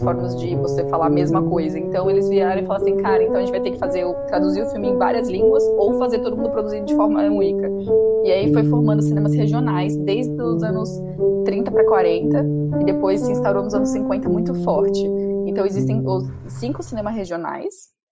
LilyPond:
\new Staff \with { instrumentName = "tuba" } { \time 4/4 \tempo 4 = 118 b,4 cis4 d8 e8 fis4 | g4 fis8 g8 a8 b4 cis'8~ | cis'8 d'8 cis'8 b4 a4 b8~ | b8 cis'4 d'4 g4 a8~ |
a8 d2.~ d8~ | d8 e8 fis4 g4 a4 | d4 d'4 b4 c'4 | f4 g2 c4 | }